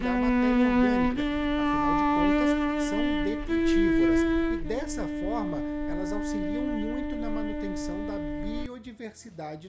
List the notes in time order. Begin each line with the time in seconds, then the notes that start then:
0.01 B3
1.16 D4
3.48 E4
4.63 D4